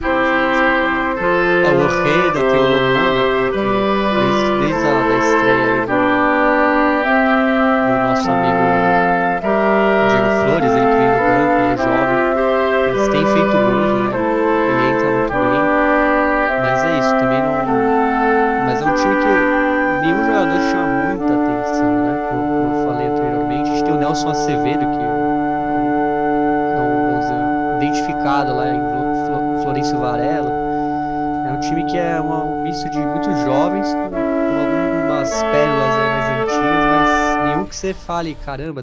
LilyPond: <<
  \new Staff \with { instrumentName = "flute" } { \time 4/4 \tempo 4 = 51 c''4. d''8 e''4 d''4 | c''4 d''4 e''4 f''4 | e''4 f''4 e''4 d''4 | c''4 d''4 e''4 fis''4 |
g''2 fis''2~ | fis''1~ | fis''1~ | fis''4 e''2 fis''4 | }
  \new Staff \with { instrumentName = "oboe" } { \time 4/4 g'4 a'8 b'8 c''4 b'4 | a'4 g'2 a'4 | ais'4 a'4 g'8 c''8 b'4 | a'4 g'2 a'4 |
g'4 a'2.~ | a'1~ | a'1~ | a'2 cis''4 d''4 | }
  \new Staff \with { instrumentName = "clarinet" } { \time 4/4 e'4 f'4 g'4. f'8 | e'4 d'4 c'2 | g'4 c'8 d'8 e'16 f'16 g'4 f'8 | e'4 d'4 c'2 |
d'4 e'4 d'2~ | d'1~ | d'1~ | d'4 e'4 a'2 | }
  \new Staff \with { instrumentName = "bassoon" } { \time 4/4 c'4 f4 c4 g4 | a4 b4 c'4 f4 | g4 a8 b8 c'4 g4 | a4 b4 c'4 a4 |
b4 cis'4 d'4 d4~ | d1~ | d1 | d'4 cis'4 a4 d'4 | }
>>